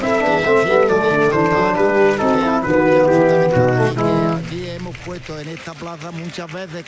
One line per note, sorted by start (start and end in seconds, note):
0.00 0.22 C4
0.00 0.19 E4
0.00 0.25 A4
0.00 0.88 E5
0.19 0.44 B3
0.19 0.41 D4
0.25 0.44 G#4
0.44 0.67 A3
0.44 0.66 C4
0.44 1.75 A4
0.66 0.88 G3
0.66 0.88 B3
0.88 1.09 F#3
0.88 1.32 A3
0.88 1.31 D5
1.09 1.31 D3
1.31 1.54 E3
1.31 2.17 D4
1.31 1.75 C5
1.56 1.78 F#3
1.75 2.20 G3
1.75 2.19 G4
1.75 2.17 B4
2.17 2.64 C4
2.17 2.39 D#4
2.17 2.41 F#4
2.17 2.61 A4
2.41 2.63 E4
2.41 2.65 E4
2.62 3.08 D#3
2.62 3.74 B3
2.62 3.05 F#4
2.62 3.06 B4
3.05 3.52 E3
3.05 3.49 E4
3.05 3.50 G4
3.51 3.96 B2
3.51 3.95 D#4
3.51 3.95 F#4
3.74 3.93 A3
3.93 4.40 E3
3.93 4.37 G#3
3.93 4.40 E4
3.93 4.41 E4